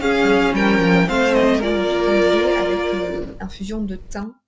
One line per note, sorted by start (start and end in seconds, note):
0.00 0.53 C#4
0.00 1.07 C#4
0.00 0.54 G#4
0.00 0.54 F5
0.53 0.79 G3
0.53 1.07 A#4
0.53 1.08 G5
0.79 1.06 F3
1.07 1.61 A3
1.07 1.61 C4
1.07 1.57 C5
1.07 1.34 F5
1.34 1.61 D#5
1.57 3.22 A#3
1.57 3.23 F4
1.57 3.18 A#4
1.57 3.23 D5